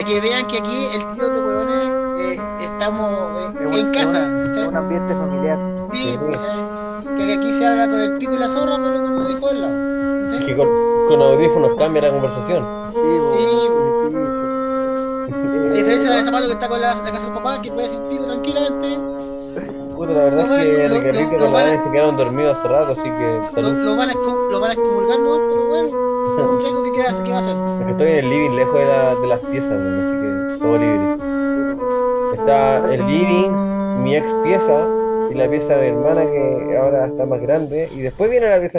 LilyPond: \new Staff \with { instrumentName = "bassoon" } { \time 4/4 \tempo 4 = 51 gis4 c'4 gis4 cis'4 | fis4 gis4 cis'4 c'4 | cis'4 ais4 gis4 ais4 | c'4 cis'4 gis4 cis4~ |
cis4 cis'4 dis'4 e'8 dis'8 | cis'8 b8 ais4 b4 fis4 | b4 cis'4 d'8 cis'8 b8 a8 | g4 a4 d2 | }